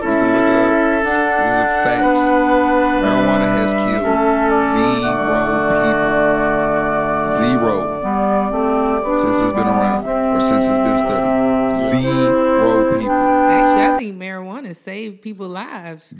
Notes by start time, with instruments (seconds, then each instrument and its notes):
0.00 bassoon C#4, clarinet E4, oboe A4, flute E5
1.03 bassoon D4, clarinet D4, flute F#5
2.01 bassoon B3, oboe B4
3.00 bassoon G3, flute E5
3.99 bassoon A3, clarinet C#4, oboe A4
4.49 flute D5
5.00 bassoon D3, clarinet A3, oboe F#4
8.00 bassoon G3, clarinet B3, oboe G4
8.50 bassoon A3, clarinet C4
9.02 bassoon B3, clarinet D4
9.52 bassoon G3, clarinet B3
10.01 clarinet C4, bassoon C4, flute E5
11.02 bassoon C3
12.02 bassoon C4, clarinet E4, flute C5
13.00 bassoon B3, clarinet D4, flute G5